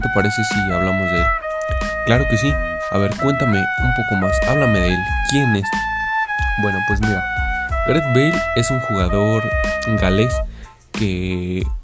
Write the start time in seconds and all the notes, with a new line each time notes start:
0.00 F#5
0.69 E5
1.41 D#5
3.17 E5
3.52 F#5
4.21 D#5
4.87 G#5
5.62 A5
6.27 G#5
7.01 F#5
7.70 E5
9.08 D#5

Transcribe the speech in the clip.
te parece si hablamos de él Claro que sí. A ver, cuéntame un poco más. Háblame de él. ¿Quién es? Bueno, pues mira, Gareth Bale es un jugador galés que